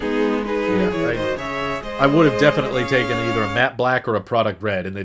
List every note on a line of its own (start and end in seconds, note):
0.00 0.67 G#3
0.00 0.45 B3
0.00 0.43 D#4
0.00 0.44 G#4
0.44 0.90 D#4
0.44 1.14 G#4
0.44 0.89 B4
0.67 0.90 F#3
0.90 1.10 E3
0.90 1.14 E4
0.90 1.13 C#5
1.10 1.33 D#3
1.10 1.36 C5
1.10 1.37 D#5
1.18 1.37 F#4
1.35 1.81 C#3
1.35 3.61 G#4
1.35 1.82 C#5
1.35 1.82 E5
1.82 2.73 G#3
1.82 2.72 C5
1.82 2.72 D#5
2.72 3.61 C#4
2.72 3.61 C#5
2.72 3.61 F5